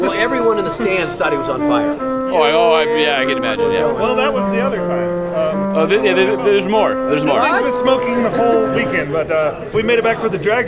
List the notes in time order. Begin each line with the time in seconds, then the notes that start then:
0.00 E4
0.76 F4
1.18 E4
1.56 D4
1.97 C4
2.34 A#3
3.15 C4
3.55 A#3
3.96 A3
4.33 G3
4.74 F3
5.50 G3
5.91 C3
6.72 C4
7.48 B3
8.31 C4